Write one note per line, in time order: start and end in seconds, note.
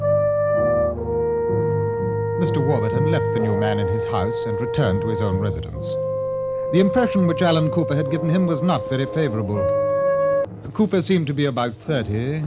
0.00 0.95 D5
0.97 5.73 A#4
5.73 9.52 C5
9.52 10.45 C#5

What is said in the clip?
Mr. Warburton left the new man in his house and returned to his own residence. The impression which Alan Cooper had given him was not very favorable. Cooper seemed to be about 30.